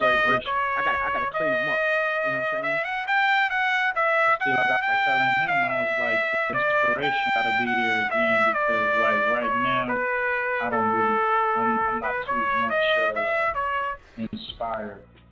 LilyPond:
\new Staff \with { instrumentName = "trumpet" } { \time 4/4 \tempo 4 = 137 dis''4 cis''2 dis''4~ | dis''2 e''8 fis''8 g''4 | fis''4 e''4 fis''4 g''4~ | g''8 f''8 e''2 d''4 |
g''4. fis''4 e''4 d''8~ | d''4. cis''4 b'4.~ | b'8 a'2. b'8 | cis''4 dis''4 e''4 cis''4 | }